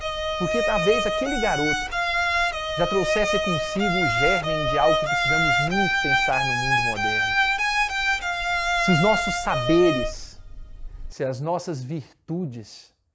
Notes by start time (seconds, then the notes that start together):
0.00 D#5
1.25 F#5
1.91 F5
2.52 D#5
3.79 F5
4.43 D#5
5.06 F5
5.71 G5
6.32 G#5
6.96 G5
7.58 G#5
7.89 G5
8.21 F5
9.49 D#5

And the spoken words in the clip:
porque talvez aquele garoto já trouxesse consigo o germen de algo que precisamos muito pensar no mundo moderno. Se os nossos saberes, se as nossas virtudes